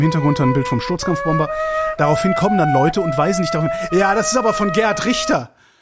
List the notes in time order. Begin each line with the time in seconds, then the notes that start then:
0.00 B4
1.00 C#5
1.45 D#5
1.97 E5
2.43 F#5
2.94 E5
3.88 D#5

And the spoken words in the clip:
Hintergrund dann ein Bild vom Sturzkampfbomber. Daraufhin kommen dann Leute und weisen nicht darauf hin. Ja, das ist aber von Gerhard Richter.